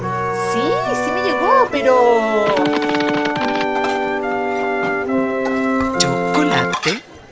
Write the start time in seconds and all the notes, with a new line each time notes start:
0.00 F#3 F#4 A#4 C#5
0.84 B3 B4 D5
1.69 C#4 E4 A4 E5
2.54 D4 F#5
3.36 B3 G4 G5
4.22 F5
5.06 C4 E5
5.92 F3 A4 F5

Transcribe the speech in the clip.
Sí, sí me llegó, pero... Chocolate,